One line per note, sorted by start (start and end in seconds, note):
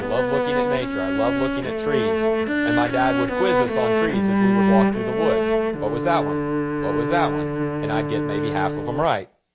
0.00 0.80 B3
0.80 1.62 C#4
1.64 2.47 A3
2.47 2.88 D4
2.90 3.28 C#4
3.28 3.68 B3
3.68 4.09 A3
4.12 4.93 G3
4.93 5.73 A3
5.73 9.02 D3